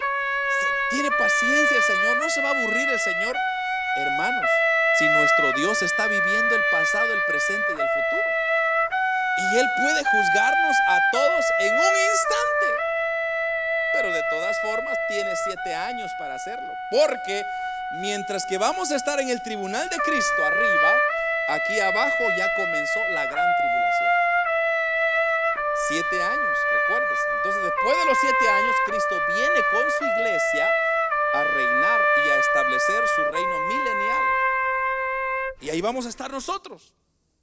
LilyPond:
\new Staff \with { instrumentName = "trumpet" } { \time 4/4 \tempo 4 = 54 cis''4 d''4 e''4 fis''4 | e''4 d''2 e''4 | fis''4 g''4 e''4 d''8 e''8~ | e''2 fis''2~ |
fis''2 d''4 e''4~ | e''4 f''4 e''4 d''4~ | d''4 c''4 d''4 e''4 | d''2 c''2 | }